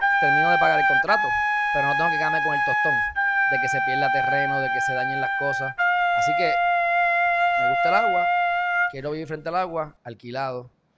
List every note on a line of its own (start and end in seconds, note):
0.00 1.05 G5
1.06 3.14 G#5
3.14 5.78 G5
5.78 8.93 F5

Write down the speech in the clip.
termino de pagar el contrato, pero no tengo que quedarme con el tostón de que se pierda terreno, de que se dañen las cosas. Así que me gusta el agua, quiero vivir frente al agua, alquilado,